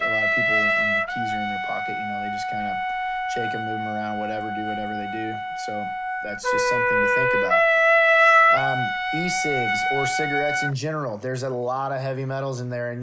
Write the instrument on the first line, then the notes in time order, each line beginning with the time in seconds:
trumpet
0.00 E5
1.06 F#5
6.43 B4
7.49 E5
8.56 F#5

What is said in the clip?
A lot of people, when the keys are in their pocket, you know, they just kind of shake them, move them around, whatever, do whatever they do. So that's just something to think about. Um, e-cigs or cigarettes in general, there's a lot of heavy metals in there, and